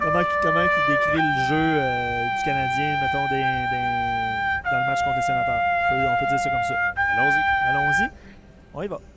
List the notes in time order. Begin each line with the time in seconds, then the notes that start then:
0.00 D5
1.17 G5
4.64 F5
6.95 G5